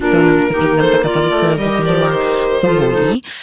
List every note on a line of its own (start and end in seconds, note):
0.00 0.53 A#2
0.00 0.50 D4
0.00 0.51 F4
0.00 0.79 A#4
0.50 1.29 A#3
0.50 1.03 D#4
0.50 0.78 G4
0.78 1.04 A4
0.78 1.03 C5
1.03 1.56 F4
1.03 2.63 A#4
1.03 1.56 D5
1.29 1.56 A3
1.56 1.83 G3
1.56 2.63 G4
1.56 1.83 D#5
1.84 2.12 F3
1.84 2.09 D5
2.09 2.62 D#3
2.09 3.14 C5
2.62 3.15 F3
2.62 2.90 F4
2.62 3.15 A4
2.91 3.15 D#4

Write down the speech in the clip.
strony wiceprezydenta Katowic Bogumiła Sobuli.